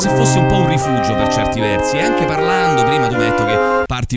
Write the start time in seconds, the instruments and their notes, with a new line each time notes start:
0.00 double bass C3, saxophone D#4, flute G4, clarinet C5
0.80 double bass C4, saxophone C4, clarinet D#5
1.16 saxophone D4
1.55 saxophone D#4, flute G#4, clarinet C5
1.94 double bass D4, saxophone F4
2.32 double bass D#4, saxophone G4, flute G4, clarinet A#4
3.10 double bass D4, saxophone F4, flute B4, clarinet F5
3.46 double bass C4, saxophone G#4, flute C5